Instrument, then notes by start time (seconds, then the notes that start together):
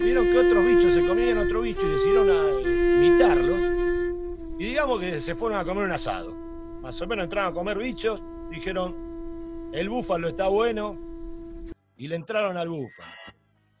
viola
0.00 F4
1.75 G4
2.62 F4
4.34 E4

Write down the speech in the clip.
Vieron que otros bichos se comían otro bicho y decidieron a, eh, imitarlos. Y digamos que se fueron a comer un asado. Más o menos entraron a comer bichos, dijeron, el búfalo está bueno, y le entraron al búfalo.